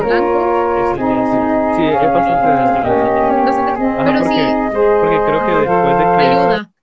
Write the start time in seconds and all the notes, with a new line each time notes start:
0.00 A#3 F4 A#4 C#5
0.96 C4 D#4 G#4 D#5
1.89 C#4 F5
2.37 C4
2.83 A#3 C#4 G4 D#5
3.29 C#5
3.75 C4 G#4 D#5
4.22 D#4
4.71 G#3 G#4 C5
5.63 F3 A4 F5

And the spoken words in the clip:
Ujú. blanco. Eso ya sí. Sí, sí, es bastante adelante. Entonces, Ajá, pero porque, sí, porque creo que Ajá. después de que... ayuda,